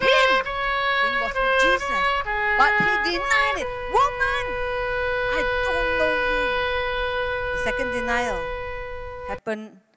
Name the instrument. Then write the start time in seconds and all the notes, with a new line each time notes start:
oboe
0.00 C5
0.45 C#5
1.34 C5
1.79 C#5
2.25 G#4
3.13 C#5
3.59 B4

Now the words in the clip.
him. Thing was with Jesus. But he denied it. Woman, I don't know him. The second denial happened